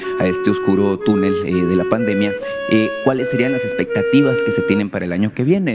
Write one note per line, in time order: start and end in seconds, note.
0.00 0.97 F#4
0.97 1.45 G#4
1.48 1.94 F#4
1.94 2.40 B4
2.40 3.13 C#5
3.17 3.86 B4
3.86 4.82 A#4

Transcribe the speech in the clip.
a este oscuro túnel eh, de la pandemia, ¿cuáles serían las expectativas que se tienen para el año que viene?